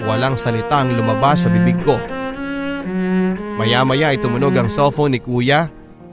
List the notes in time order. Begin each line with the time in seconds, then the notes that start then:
0.00 C4
0.25 A#3
0.79 C4
1.27 F3
1.83 A#3
2.09 C4
2.34 C#4
2.84 F#3
3.36 G#3
3.89 A#3
4.13 G#3
4.38 F#3
4.66 G#3